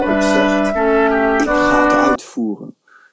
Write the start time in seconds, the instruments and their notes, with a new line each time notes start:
0.00 bassoon G3, clarinet D4, oboe B4, flute E5
0.73 bassoon A3, clarinet C#4, oboe A4
1.10 oboe G4
1.45 bassoon B3, clarinet D4, oboe F#4, flute D5